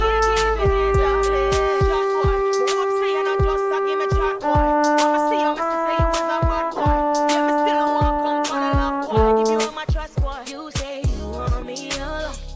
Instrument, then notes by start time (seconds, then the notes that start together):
trombone
0.00 A4
0.58 G4
4.42 D4
5.57 E4
6.79 D4
8.50 C#4
9.10 A3